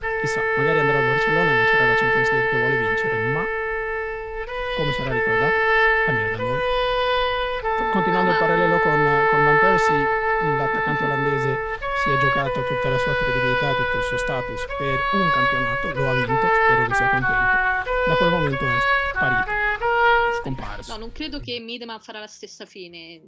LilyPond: \new Staff \with { instrumentName = "oboe" } { \time 4/4 \tempo 4 = 94 a'1~ | a'2. b'4 | a'2 b'2 | a'1~ |
a'2~ a'8 cis''4 b'8~ | b'2. cis''4~ | cis''4 b'8 a'4 g'8 fis'4 | b'4 cis''4 fis'8 gis'8 ais'4 | }